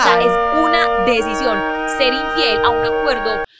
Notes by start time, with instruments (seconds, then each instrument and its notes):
0.00 bassoon A#3, clarinet A#4, oboe D5, flute F5
1.15 bassoon D#4, oboe C#5, flute G5
1.73 oboe D#5
2.34 bassoon D#3
2.90 oboe C#5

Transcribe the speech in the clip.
O sea, es una decisión ser infiel a un acuerdo,